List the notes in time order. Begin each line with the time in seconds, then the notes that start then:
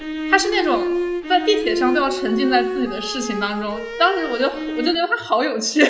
0.00 D#4
0.40 F4
1.23 D#4
1.63 F4
2.03 F#4
2.85 G#4
3.71 A#4
4.52 D#4